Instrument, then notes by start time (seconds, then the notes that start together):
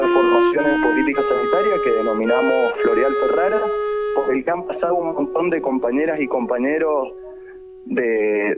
clarinet
0.00 F4
0.54 D#4
1.11 G#4
2.23 A#4
2.75 G#4
4.40 F#4